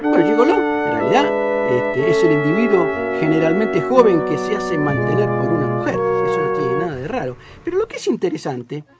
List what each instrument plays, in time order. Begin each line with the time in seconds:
0.00 trombone D4, tuba D4, horn A4, trumpet F#5
0.97 tuba G#3, horn B4, trumpet E5
1.96 tuba A3, trombone C#4, horn A4
2.48 horn G4
2.94 tuba A#3, horn F#4
3.91 trombone F#3, tuba B3, trumpet D5
4.91 tuba B2, trombone G#3, horn F4
5.89 tuba F#3, trombone A#3, horn F#4, trumpet C#5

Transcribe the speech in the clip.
Bueno, gigoló en realidad este, es el individuo generalmente joven que se hace mantener por una mujer. Eso no tiene nada de raro. Pero lo que es interesante